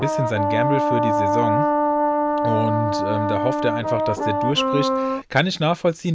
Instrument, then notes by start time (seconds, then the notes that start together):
trombone
0.00 D#4
0.34 D4
3.82 D#4
4.19 D4
4.54 C4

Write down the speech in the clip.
bisschen sein Gamble für die Saison. Und ähm, da hofft er einfach, dass der durchspricht. Kann ich nachvollziehen.